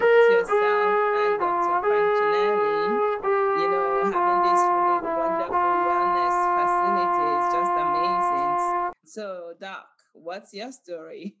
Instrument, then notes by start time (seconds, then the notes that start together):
trombone
0.00 A#4
0.48 G#4
1.39 F4
1.82 G#4
3.23 G4
4.13 F4
5.03 E4
5.51 F4